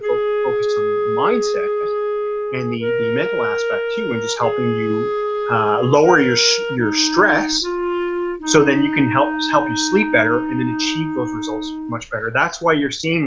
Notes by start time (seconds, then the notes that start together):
0.00 G#4
2.79 A#4
4.39 G#4
6.01 A#4
6.78 D#4
7.61 F4
8.39 D#4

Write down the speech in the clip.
to fo- focus on mindset and the the mental aspect too, and just helping you uh, lower your your stress, so then you can help help you sleep better and then achieve those results much better. That's why you're seeing